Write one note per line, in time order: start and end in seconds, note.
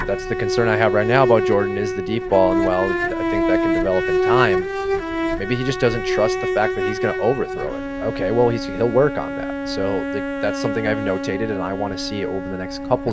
0.00 2.28 F#4
2.33 2.70 E4
2.70 3.08 F4
3.08 3.84 E4
3.84 4.61 F#4
4.62 4.99 G4
4.99 5.37 E4
5.37 7.67 F#4
7.68 13.07 C#4